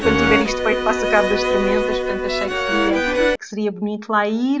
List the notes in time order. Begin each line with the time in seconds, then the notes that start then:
0.00 A#3 C#4 C#5 F#5
0.44 B3 F#4 B4 D#5
2.27 E5
2.47 A#3 C#5 F#5
2.70 E4
2.92 B3 B4 G5
3.05 D4
3.14 D4 E4 F#5
3.28 B4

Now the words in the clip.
Quando pois. tiver isto feito, passo o cabo das tormentas. Portanto, achei que seria, que seria bonito lá ir.